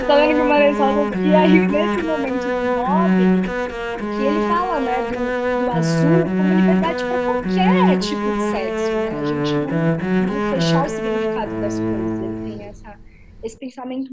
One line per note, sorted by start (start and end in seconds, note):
0.00 0.55 B3
0.55 1.12 G#3
1.13 1.69 F#3
1.69 1.98 G#3
2.01 2.28 A#3
2.28 2.85 B3
2.86 3.43 F#3
3.46 3.70 B3
3.70 3.98 A#3
3.99 4.56 G#3
4.56 5.14 A#3
5.14 5.71 B3
5.72 6.26 E3
6.26 6.83 F#3
6.85 7.43 B3
7.44 8.00 F#3
8.00 8.56 G#3
8.56 9.11 A3
9.11 9.68 D3
9.70 9.99 E3
10.01 10.28 F#3
10.28 10.56 G#3
10.56 10.84 E3
10.85 11.42 A3
11.44 12.58 A2